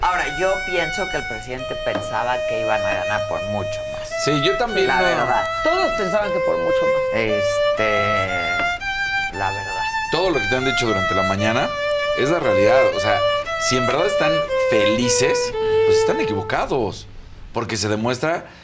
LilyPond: \new Staff \with { instrumentName = "violin" } { \time 4/4 \tempo 4 = 116 fis''2. dis''4~ | dis''1 | e''4 fis''4 e''2 | c''2 d''4 e''4 |
f''4 g''4 a''2 | g''8 f''8 e''4 d''2 | c''4 d''4 e''4 d''4 | c''4 b'4 a'2 | }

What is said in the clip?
Ahora, yo pienso que el presidente pensaba que iban a ganar por mucho más. Sí, yo también. La verdad. Todos pensaban que por mucho más. Este, la verdad. Todo lo que te han dicho durante la mañana es la realidad. O sea, si en verdad están felices, pues están equivocados. Porque se demuestra